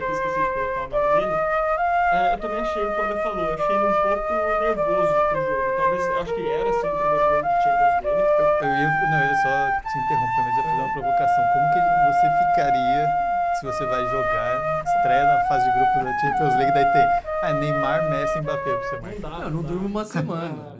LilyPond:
\new Staff \with { instrumentName = "flute" } { \time 4/4 \tempo 4 = 101 c''4. d''8 dis''4 f''4 | dis''2 d''4 dis''4 | d''4 c''4. ais'4 d''8~ | d''8 f''4 d''4 g''4.~ |
g''8 a''2 f''4.~ | f''2. dis''4~ | dis''4 f''4 fis''4 gis''8 fis''8 | f''4 dis''2 cis''4 | }